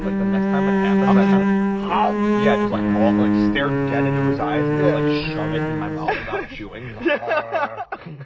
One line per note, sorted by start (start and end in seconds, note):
0.00 1.87 G3
1.92 2.71 G#3
2.71 3.54 G#2
3.54 4.37 C#3
4.39 5.22 D3
5.22 6.05 D#3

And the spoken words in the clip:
Like the next time it happens, I'm I kind of how? yeah, just like haw- like stare dead into his eyes and just Yeah. like shove it in my mouth without chewing. Like, Yeah.